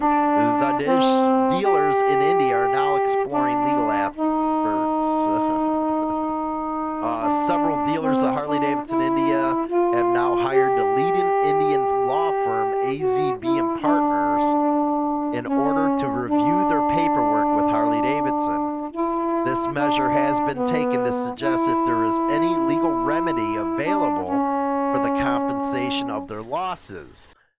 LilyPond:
\new Staff \with { instrumentName = "saxophone" } { \time 4/4 \tempo 4 = 73 d'4 c'4 g'2 | d'4 dis'2.~ | dis'8. d'4 c'8 d'8 e'4 f'16~ | f'8. g'2. fis'16~ |
fis'16 e'8 d'2 cis'4 d'16~ | d'2. e'4 | d'4 b4 e'2~ | e'4 d'8 cis'2~ cis'8 | }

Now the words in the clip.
the dish dealers in India are now exploring legal efforts. uh, several dealers of Harley Davidson India have now hired the leading Indian law firm AZB and Partners in order to review their paperwork with Harley Davidson. This measure has been taken to suggest if there is any legal remedy available for the compensation of their losses.